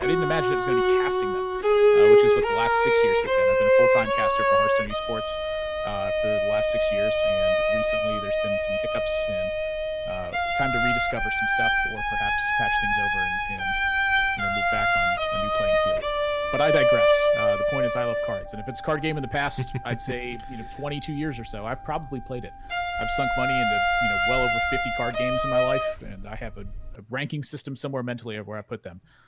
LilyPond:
\new Staff \with { instrumentName = "violin" } { \time 4/4 \tempo 4 = 74 fis'2 gis'4 ais'4 | c''4 cis''4 dis''2~ | dis''1~ | dis''8. f''4 g''4 gis''4~ gis''16~ |
gis''8. g''4 f''4 dis''4 d''16~ | d''2~ d''8. g''4~ g''16~ | g''1 | f''2. dis''4 | }